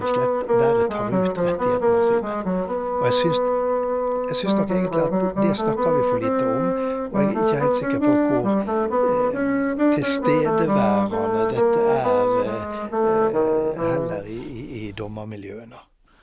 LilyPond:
\new Staff \with { instrumentName = "bassoon" } { \time 4/4 \tempo 4 = 135 b4 ais4 gis8 fis8 f8 b8 | ais4 gis8 fis8 b2~ | b2 g8 fis8 e8 fis8 | g8 a8 b4 c'2 |
g8 a8 b8 cis'8 d'4 g8 a8 | b4 cis'4 d'8 cis'8 b8 a8 | g4 a4 ais4 b4 | gis4 a4 dis4 e4 | }